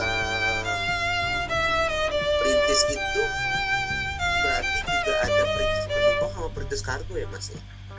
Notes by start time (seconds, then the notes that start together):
0.00 G5
0.64 F5
1.49 E5
1.89 D#5
2.10 D5
2.94 G5
4.18 F5
4.62 G5
4.86 F5
5.03 D#5
5.27 D5
5.44 D#5
5.89 D5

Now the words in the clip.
Eh, perintis itu berarti juga ada perintis penumpang sama perintis kargo ya mas ya